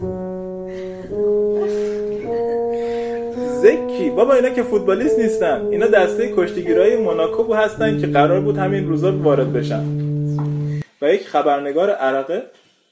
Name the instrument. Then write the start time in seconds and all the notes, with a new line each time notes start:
tuba
0.00 F#3
1.10 G#3
2.24 A#3
3.34 B3
5.03 A3
5.54 G#3
6.65 A3
7.77 D3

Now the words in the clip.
زکی. بابا اینا که فوتبالیست نیستن. اینا دسته کشتیگیرای موناکو هستن که قرار بود همین روزا وارد بشن. و یک خبرنگار عرقه.